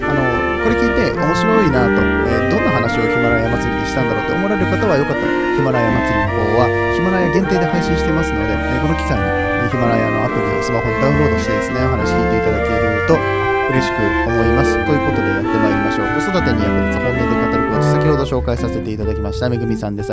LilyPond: <<
  \new Staff \with { instrumentName = "trumpet" } { \time 4/4 \tempo 4 = 105 d''2 c''4 ais'4 | dis''4 f''4 g''2~ | g''8 gis''8 ais''4 a''4 ais''4~ | ais''4 g''2.~ |
g''4 dis''4 e''2~ | e''4 f''2 g''4 | a''4 g''2 a''8 g''8 | fis''4 e''2 d''4 | }
  \new Staff \with { instrumentName = "trumpet" } { \time 4/4 a'4 ais'4 a'4 g'4~ | g'8 c''8 ais'2.~ | ais'2 c''4 d''4~ | d''4 ais'2~ ais'8 c''8 |
d''4 c''2.~ | c''2 d''4 c''4~ | c''4 d''4 c''8 ais'8 a'4~ | a'4 b'4 a'2 | }
  \new Staff \with { instrumentName = "viola" } { \time 4/4 f'2~ f'8 dis'8 d'4 | c'8 gis'8 d'4 dis'2~ | dis'4 f'4 dis'4 f'4~ | f'4 dis'2. |
d'4 g'2 a'4 | ais'8 g'8 a'4 ais'4 g'4 | f'8 e'8 f'4 e'2~ | e'8 d'4 cis'16 b16 cis'4 fis'4 | }
  \new Staff \with { instrumentName = "double bass" } { \time 4/4 d'8 c'8 ais4 f4 g4 | c'4 ais4 dis'4 dis4 | dis'4 d'4 c'4 ais4~ | ais4 dis2 dis'4 |
b4 c'4 ais4 a4 | c'4 f4 ais4 e'4 | f'4 ais4 c'4 cis'4 | d'4 g4 a4 d4 | }
>>